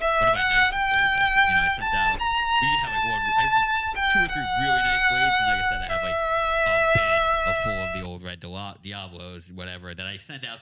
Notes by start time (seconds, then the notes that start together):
0.00 E5
0.35 F#5
0.71 G5
1.80 A5
2.19 A#5
2.87 A5
3.95 G5
4.28 F#5
5.88 E5